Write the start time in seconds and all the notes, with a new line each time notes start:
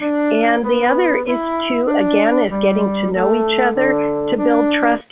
0.00 D4
0.63 B3
1.26 E4
1.85 D4
2.50 G3
3.14 A3
3.74 D3
4.36 D4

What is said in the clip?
and the other is to again is getting to know each other, to build trust